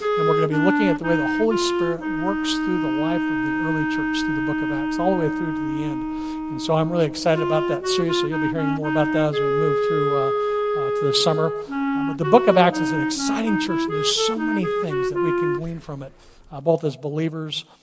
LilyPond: \new Staff \with { instrumentName = "clarinet" } { \time 4/4 \tempo 4 = 123 gis'4 d'4 dis'4 f'4 | dis'1~ | dis'1~ | dis'2. f'4 |
fis'8 f'8 dis'8 cis'8 dis'4 gis'4~ | gis'1 | cis'4 fis'4 dis'4 cis'8 dis'8 | e'8 gis'8 a'8 dis'8 gis'8 fis'8 f'4 | }